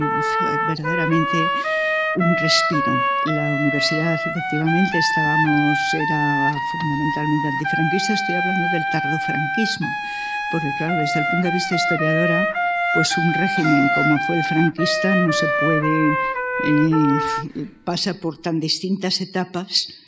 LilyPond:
\new Staff \with { instrumentName = "trumpet" } { \time 4/4 \tempo 4 = 110 a'4. b'8 cis''4 dis''4 | e''4 cis''4 e''2 | fis''8 g''8 a''4 g''4 a''4 | ais''2 g''2~ |
g''2 gis''2 | f''4 g''8 f''8 dis''4 f''4 | g''4 f''4 g''4 dis''4 | d''4 c''4 b'4 a'4 | }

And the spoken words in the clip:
verdaderamente un respiro. La universidad, efectivamente, estábamos, era fundamentalmente antifranquista, estoy hablando del tardofranquismo, porque claro, desde el punto de vista historiadora, pues un régimen como fue el franquista no se puede, eh, pasa por tan distintas etapas